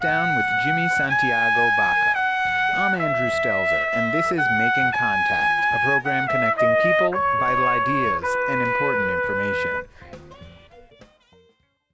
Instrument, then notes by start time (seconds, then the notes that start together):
trumpet
0.00 F#5
1.09 G#5
2.14 F#5
2.98 E5
4.37 F#5
4.92 G#5
6.04 F#5
6.27 E5
6.56 D#5
7.13 C#5
8.22 B4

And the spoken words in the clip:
down with Jimmy Santiago Baca. I'm Andrew Stelzer, and this is Making Contact, a program connecting people, vital ideas, and important information.